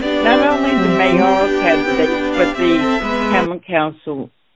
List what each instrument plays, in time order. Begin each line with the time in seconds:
0.00 cello B3, viola D4, violin G4 D5
0.46 viola C4, cello C4, violin E5
1.16 violin G5
1.39 cello B3, viola D4
1.85 viola C4
2.09 viola D4
2.32 violin F5
2.53 cello C4, viola C4, violin E5
2.79 violin A4
2.99 cello G#3, viola B3, violin B4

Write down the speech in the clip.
Not only the mm-hmm. mayoral candidates, but the common council